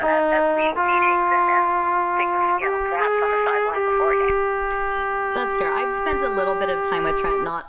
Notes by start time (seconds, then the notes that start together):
0.02 D#4
0.75 F4
2.61 G4
2.99 G#4
3.73 G4